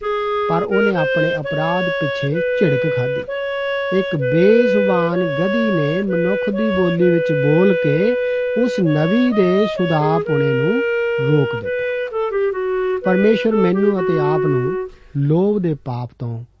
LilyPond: \new Staff \with { instrumentName = "clarinet" } { \time 4/4 \tempo 4 = 129 gis'4. ais'8 c''4 cis''4~ | cis''4 b'2 cis''4~ | cis''4 b'2 cis''4~ | cis''4 b'4 cis''4 b'4~ |
b'2. cis''4 | dis''4 cis''8 gis'8 ais'2~ | ais'4 b'4 a'8 g'8 fis'4 | b'4 a'8 g'8 fis'2 | }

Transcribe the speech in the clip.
ਪਰ ਉਹਨੇ ਆਪਣੇ ਅਪਰਾਧ ਪਿੱਛੇ ਝਿੜਕ ਖਾਧੀ। ਇੱਕ ਬੇਜ਼ੁਬਾਨ ਗਧੀ ਨੇ ਮਨੁੱਖ ਦੀ ਬੋਲੀ ਵਿੱਚ ਬੋਲ ਕੇ ਉਸ ਨਵੀ ਦੇ ਸੁਦਾ ਪੁਣੇ ਨੂੰ ਰੋਕ ਦਿੱਤਾ। ਪਰਮੇਸ਼ਰ ਮੈਨੂੰ ਅਤੇ ਆਪ ਨੂੰ ਲੋਭ ਦੇ ਪਾਪ ਤੋਂ